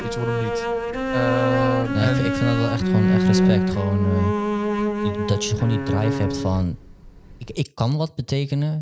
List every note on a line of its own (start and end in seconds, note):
0.00 0.94 A#3
0.94 1.85 C4
1.85 2.79 C#4
2.79 3.73 F#3
3.73 5.59 G#3
5.59 6.52 C#3